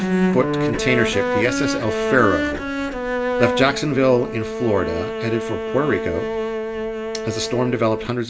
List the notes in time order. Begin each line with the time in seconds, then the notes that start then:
0.00 F#3
0.36 D3
0.76 A3
1.12 B3
1.45 C#4
1.83 A3
2.19 D4
2.57 C#4
2.92 B3
3.67 A3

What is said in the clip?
foot container ship, the SS El Faro, left Jacksonville in Florida, headed for Puerto Rico, as the storm developed hundreds